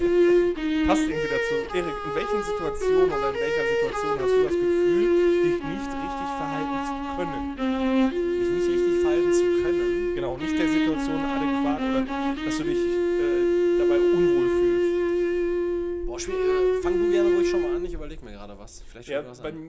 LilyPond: \new Staff \with { instrumentName = "viola" } { \time 4/4 \tempo 4 = 107 f'4 dis'4 ais'4 gis'4~ | gis'4 fis'8 gis'8 ais'4 gis'8 fis'8 | f'2 cis'2~ | cis'4. c'4 f'4.~ |
f'2~ f'8 dis'4 cis'8~ | cis'4 c'8 cis'8 dis'8 f'4.~ | f'1~ | f'4 fis'4 f'2 | }